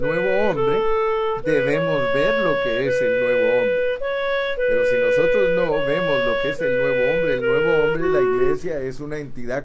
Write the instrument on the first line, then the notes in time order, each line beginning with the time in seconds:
clarinet
0.00 B4
0.54 A4
1.43 B4
1.71 C#5
2.84 B4
4.00 C#5
4.57 B4
5.70 C#5
6.57 B4
7.39 A#4
7.99 F#4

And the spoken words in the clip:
nuevo hombre, debemos ver lo que es el nuevo hombre. Pero si nosotros no vemos lo que es el nuevo hombre, el nuevo hombre, la iglesia es una entidad